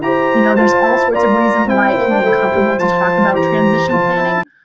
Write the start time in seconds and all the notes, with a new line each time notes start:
0.00 E4 G4 C5 A#5
0.55 F4 A5
0.83 E4
1.11 A#3 F4 D5 A#5
1.65 C4 E4 C5 G5
1.97 A#3
2.09 D4
2.22 A3 E4
2.53 G3
2.78 F3 F4 A5
3.32 E3 G4 A#5
3.89 F3 F4 A5
4.17 E4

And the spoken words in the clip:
You know, there's all sorts of reasons why it can be uncomfortable to talk about transition planning.